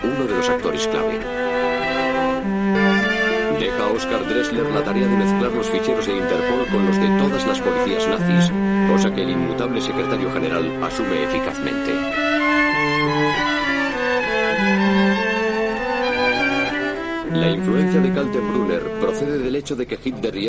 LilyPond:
\new Staff \with { instrumentName = "cello" } { \time 4/4 \tempo 4 = 99 c'8 b8 a4 b4 c'4 | g4 a4 b8 c'8 d'8 d8 | g4 a4 b4 g4 | c'8 b8 a8 f8 g4 c4~ |
c2 c'4 cis'4 | d'4 d4 d'8 cis'8 b8 a8 | g4 a4 b4 cis'8 d'8 | e'8 e8 fis4 gis4 a4 | }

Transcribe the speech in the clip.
uno de los actores clave. Deja a Oscar Dressler la tarea de mezclar los ficheros de Interpol con los de todas las policías nazis, cosa que el inmutable secretario general asume eficazmente. La influencia de Kaltenbrunner procede del hecho de que Hitler y